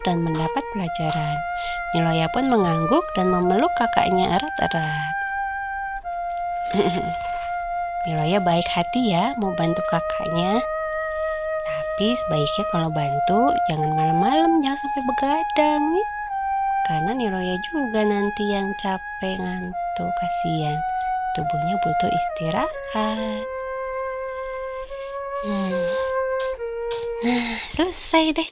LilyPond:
\new Staff \with { instrumentName = "flute" } { \time 4/4 \tempo 4 = 70 ais'4 f''2 d''8 dis''8 | f''4 g''2 f''4~ | f''2. dis''4~ | dis''2. f''4 |
g''4 gis''2 g''4 | gis''2. f''4 | fis''4 f''4 dis''8 cis''8 c''4~ | c''4 cis''4 c''4 ais'4 | }